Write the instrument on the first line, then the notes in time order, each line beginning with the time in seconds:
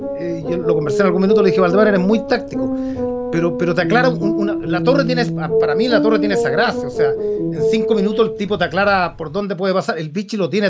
tuba
0.00 C#4
0.45 B3
0.62 A3
0.83 G#3
1.27 A3
1.68 B3
2.08 C#4
2.53 C4
2.95 B3
3.79 E3
4.20 E4
4.64 E3
5.48 A3
5.89 D4
6.31 A#3
6.71 B3
6.95 A3
7.17 G#3
7.37 E3
7.56 A3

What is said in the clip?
yo lo conversé en algún minuto, le dije, Valdemar, eres muy táctico pero, pero te aclara, una, la torre tiene, para mí la torre tiene esa gracia, o sea, en cinco minutos el tipo te aclara por dónde puede pasar, el bichi lo tiene